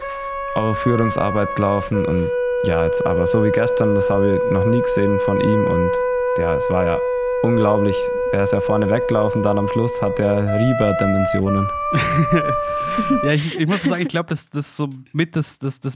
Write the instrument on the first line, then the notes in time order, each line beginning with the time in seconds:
flute
0.00 C#5
1.91 B4
10.45 E5
11.44 D5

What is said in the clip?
auch Führungsarbeit gelaufen. Und ja, jetzt aber so wie gestern, das habe ich noch nie gesehen von ihm. Und ja, es war ja unglaublich. Er ist ja vorne weggelaufen, dann am Schluss hat er Rieber-Dimensionen. ja, ich, ich, muss sagen, ich glaube, das, das ist so mit das, das, das